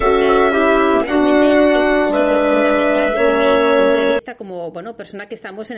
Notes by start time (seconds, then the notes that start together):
0.00 C#4 F#4 A4 E5
0.51 E4 G4
1.05 D4 F#4 F#5
2.08 G#3 B4 E5
3.14 A#3 C#4 C#5